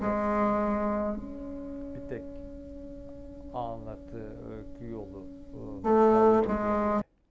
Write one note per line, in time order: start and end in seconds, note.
0.00 1.16 G#3
1.16 5.83 C#4
5.83 6.42 A3
6.47 7.02 G#3